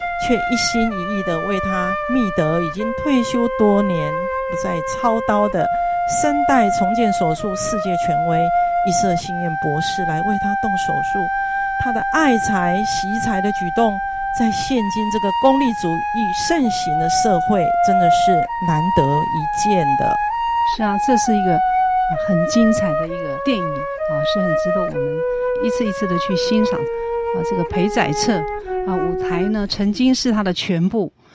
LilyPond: \new Staff \with { instrumentName = "flute" } { \time 4/4 \tempo 4 = 65 f''4 d''2 c''4~ | c''2 f''2 | dis''8 f''4. g''2~ | g''1 |
ais''4 gis''4 fis''4 f''4 | ais''4 gis''4 ais''8 gis''8 fis''4 | dis''4 cis''4 dis''4 b'4 | cis''8 b'8 ais'4 gis'4 fis'4 | }